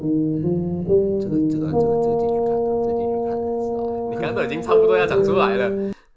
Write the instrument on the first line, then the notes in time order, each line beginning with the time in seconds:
tuba
0.00 D#3
0.42 F3
0.87 G3
1.27 D#3
1.72 A#3
4.67 A3
5.09 G3